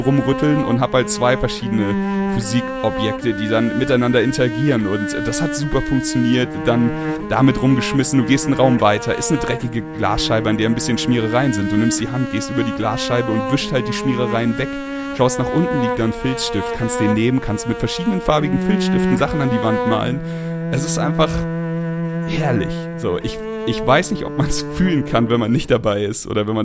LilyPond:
\new Staff \with { instrumentName = "cello" } { \time 4/4 \tempo 4 = 75 c'4 gis4 g4 c'4 | d'4 dis'4 d'4 dis'4 | dis4 gis4 dis4 ais4 | dis2 dis'4 cis'4 |
c'4 gis4 cis'4 b4 | ais4 b8 ais4. fis4 | b4 e2.~ | e4 a4 d2 | }